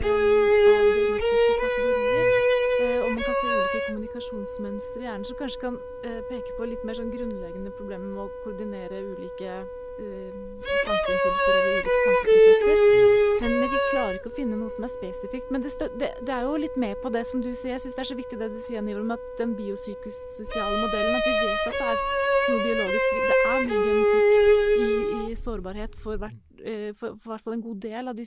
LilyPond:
\new Staff \with { instrumentName = "violin" } { \time 4/4 \tempo 4 = 76 gis'4. ais'8 b'2 | cis''4 b'2.~ | b'1~ | b'4. cis''16 dis''16 cis''4 b'8 a'8 |
gis'4 cis''4 b'2~ | b'1~ | b'2 dis''4. cis''8~ | cis''4 c''4 gis'2 | }